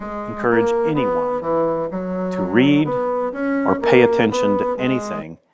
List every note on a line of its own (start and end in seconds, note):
0.00 0.46 G#3
0.50 0.94 A#3
0.94 1.41 B3
1.41 1.88 E3
1.91 2.84 F#3
2.84 3.31 B3
3.32 3.80 C#4
3.81 4.28 A#3
4.30 4.76 B3
4.76 5.23 G#3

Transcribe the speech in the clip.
encourage anyone to read or pay attention to anything